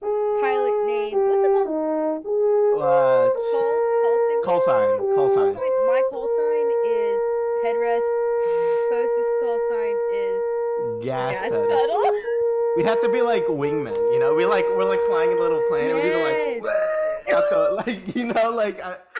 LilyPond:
\new Staff \with { instrumentName = "horn" } { \time 4/4 \tempo 4 = 108 gis'2 g'4 dis'4 | gis'4 c''4 ais'2 | c''4 g'4 c''4 ais'4~ | ais'1~ |
ais'1 | b'8 ais'4 gis'8 ais'2~ | ais'8 a'8 ais'2.~ | ais'2 dis''4 d''4 | }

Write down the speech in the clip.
pilot name. What's it called? Uh, Call call signal. call sign. Call Call sign. sign. My call sign is headrest. Post's call sign is Gas, gas pedal. pedal. We'd have to be like wingmen, you know. We like we're like flying in a little plane. and We do Yes. the like out the like you know like I,